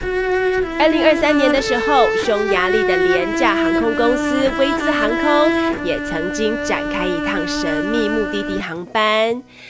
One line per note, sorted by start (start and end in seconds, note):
0.02 0.62 F#4
0.62 1.25 E4
1.25 1.57 D4
1.58 2.22 A4
2.24 2.56 G4
2.56 3.19 F#4
3.19 3.83 E4
3.83 4.47 D4
4.49 4.80 E4
4.80 5.08 D4
5.08 5.72 E4
5.76 8.61 D4